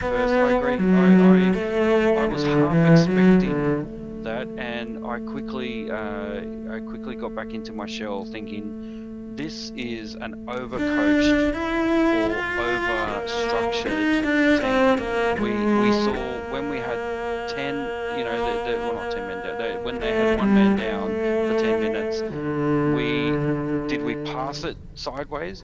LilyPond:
\new Staff \with { instrumentName = "cello" } { \time 4/4 \tempo 4 = 78 b4 fis4 a4 d8 e8 | fis8 d8 a2.~ | a1~ | a2 d'4 e'4 |
f'4 ais4 dis'8 d'8 c'8 ais8 | gis4 ais2.~ | ais2 a8 g8 a4~ | a4 d2. | }